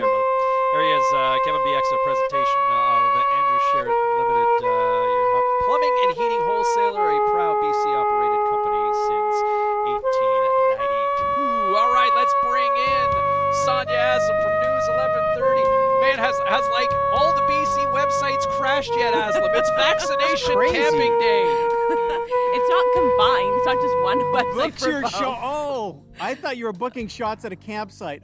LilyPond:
\new Staff \with { instrumentName = "saxophone" } { \time 4/4 \tempo 4 = 78 c''2. cis''4~ | cis''4 ais'4 b'2 | ais'4 gis'2.~ | gis'4 c''4 cis''2~ |
cis''2 dis''2 | c''4 cis''2.~ | cis''8 ais'8 dis''4 cis''8 b'8 ais'4~ | ais'4 b'2. | }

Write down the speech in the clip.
care, brother. There he is, uh, Kevin Bieksa, a presentation of Andrew Sheret Limited, uh, your hum- plumbing and heating wholesaler, a proud BC operated company since 1892. All right, let's bring in Sonia Aslam from News 1130. Man, has has like all the BC websites crashed yet, Aslam? It's vaccination crazy. camping day. it's not combined. It's not just one website. Booked for your show. Oh, I thought you were booking shots at a campsite.